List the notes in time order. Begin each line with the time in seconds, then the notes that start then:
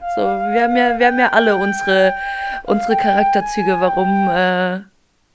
0.00 F5
0.99 G5
2.65 F5
2.89 G5
3.39 G#5
3.87 G5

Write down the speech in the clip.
So, wir haben ja, wir haben ja alle unsere, unsere Charakterzüge, warum äh,